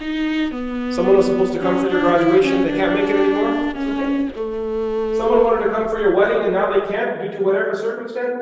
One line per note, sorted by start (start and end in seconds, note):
0.00 0.51 D#4
0.51 1.59 B3
1.61 1.88 C#4
1.90 2.16 D4
2.16 2.42 E4
2.42 2.66 C#4
2.66 3.74 D4
3.74 4.29 C#4
4.35 5.98 A3